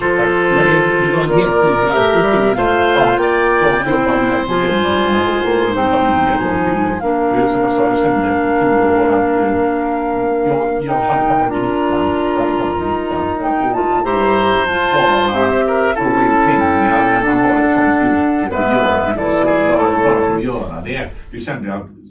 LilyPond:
<<
  \new Staff \with { instrumentName = "flute" } { \time 4/4 \tempo 4 = 94 c''2 d''4 e''4 | f''4 g''2 gis''4~ | gis''4 g''4 gis''4 f''4~ | f''1~ |
f''4 g''4 ais''2~ | ais''4 g''8 a''8 ais''4 a''4 | e''4 a''4 g''4 fis''4~ | fis''4 e''4 d''4 cis''4 | }
  \new Staff \with { instrumentName = "oboe" } { \time 4/4 a'2 ais'2 | c''4 d''4 c''2~ | c''2. ais'4~ | ais'1~ |
ais'1~ | ais'2 c''2~ | c''8 ais'8 a'2.~ | a'4 b'4 a'8 gis'8 a'4 | }
  \new Staff \with { instrumentName = "clarinet" } { \time 4/4 f'2. g'4 | f'2 e'4 f'4~ | f'4 dis'2 d'4~ | d'1~ |
d'4 dis'4 f'2~ | f'4 dis'8 f'8 g'4 f'4 | g'4 e'2 d'4~ | d'4 b4 e'2 | }
  \new Staff \with { instrumentName = "bassoon" } { \time 4/4 f2 ais4 a8 g8 | a4 ais4 c'4 f8 g8 | gis8 ais8 c'4 f4 ais4~ | ais1~ |
ais4 dis'4 d'2 | dis'2 e'4 f'4 | c'4 cis'2 d'4~ | d'4 gis4 e4 a4 | }
>>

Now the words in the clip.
tack. Men det, det var en helt ny bransch du gick in i där då? Ja, från att jobba med problemungdomar och, och eh, familjer då till, för som jag sa, jag kände efter tio år att eh, jag, jag hade tappat gnistan. Jag hade tappat gnistan. Och, och bara håva in pengar när man har ett sånt yrke, gör det för så, bara, bara för att göra det. Det kände jag att,